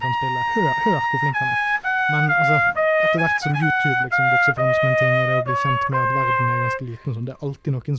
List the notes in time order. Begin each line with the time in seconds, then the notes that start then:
0.00 A#5
1.33 G#5
1.83 F#5
2.28 F5
2.75 D#5
3.17 G#5
3.41 F#5
3.53 G#5
3.61 F#5
4.10 F5
4.56 D#5
5.45 C#5
5.92 C5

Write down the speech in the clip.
kan spille', hør, hør hvor flink han er. Men altså, etter hvert som YouTube liksom vokser fram som en ting, og det å bli kjent med at verden er ganske liten, sånn, det er alltid noen